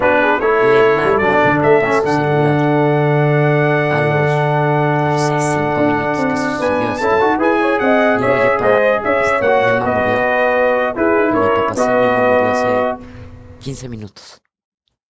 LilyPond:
<<
  \new Staff \with { instrumentName = "trumpet" } { \time 4/4 \tempo 4 = 148 b'4 cis''2 d''4 | e''4 fis''2.~ | fis''1~ | fis''1~ |
fis''16 gis''4 a''4 gis''4 fis''8.~ | fis''16 e''4 dis''4 e''4 fis''8.~ | fis''16 dis''2~ dis''8. b'4 | cis''4 dis''2. | }
  \new Staff \with { instrumentName = "horn" } { \time 4/4 fis'8 gis'8 a'2.~ | a'1~ | a'1~ | a'1~ |
a'16 b'4 a'4 b'8 cis''8 dis''8.~ | dis''16 cis''4 c''4 cis''4.~ cis''16~ | cis''16 b'2~ b'8. gis'4 | ais'4 b'2. | }
  \new Staff \with { instrumentName = "trombone" } { \time 4/4 d'4 e'2 d'4~ | d'8 cis'8 d'2.~ | d'1~ | d'1~ |
d'4~ d'16 e'8 fis'8 gis'4.~ gis'16~ | gis'2.~ gis'16 fis'8.~ | fis'2. e'4~ | e'4 fis'2. | }
  \new Staff \with { instrumentName = "tuba" } { \time 4/4 b4 a4. g8 fis8 d8 | a4 d2.~ | d1~ | d2~ d16 d'4 c'8.~ |
c'16 b4 cis'8 dis'8 e'4 c'8.~ | c'16 cis'4 gis4 cis'4 ais8.~ | ais16 b2~ b8. e'8 dis'8 | cis'4 b2. | }
>>